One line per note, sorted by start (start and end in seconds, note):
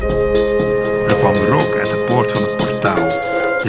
0.00 2.93 G#3
0.00 3.64 G#4
0.00 2.92 C5
0.00 2.93 D#5
2.92 3.64 C#4
2.92 3.27 C#5
2.92 3.64 F5
3.27 3.64 C5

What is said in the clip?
Er kwam rook uit de poort van het portaal. De